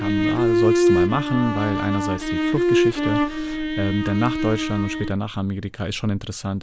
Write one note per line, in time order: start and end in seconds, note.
0.00 0.37 D#4
0.37 1.09 F4
1.09 2.19 D4
2.21 2.55 D#4
2.55 2.92 F4
2.95 3.29 D4
3.29 5.11 D#4